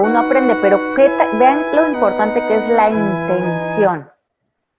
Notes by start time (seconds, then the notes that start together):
0.00 D#4 F#4 B4 F#5
0.98 E4 G#5
1.92 B3 D#4 F#5
2.90 E3 E4 G#5
3.42 D#4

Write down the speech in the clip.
uno aprende, pero ¿qué vean lo importante que es la intención.